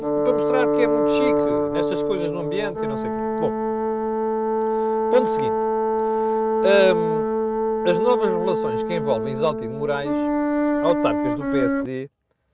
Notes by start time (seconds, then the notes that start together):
0.00 D3
2.73 A3
10.03 D4
11.38 C#4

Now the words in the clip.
E para mostrar que é muito chique nestas coisas no ambiente e não sei o quê. Bom, ponto seguinte. Um, as novas revelações que envolvem Isaltino Moraes, autarcas do PSD